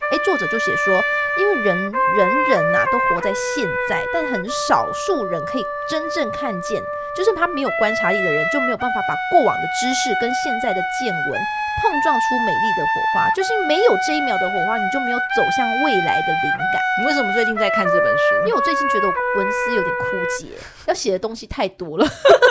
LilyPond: \new Staff \with { instrumentName = "trumpet" } { \time 4/4 \tempo 4 = 94 d''2. c''4 | d''8 c''8 b'2 d''4~ | d''1 | e''4.~ e''16 fis''2~ fis''16~ |
fis''4.~ fis''16 gis''4 a''4~ a''16~ | a''4 fis''2. | g''2 fis''4. e''8 | d''4 cis''4 b'2 | }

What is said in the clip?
诶，作者就写说，因为人人人呐、都活在现在，但很少数人可以。真正看见，就是他没有观察力的人，就没有办法把过往的知识跟现在的见闻碰撞出美丽的火花。就是没有这一秒的火花，你就没有走向未来的灵感。你为什么最近在看这本书？因为我最近觉得我文思有点枯竭，要写的东西太多了，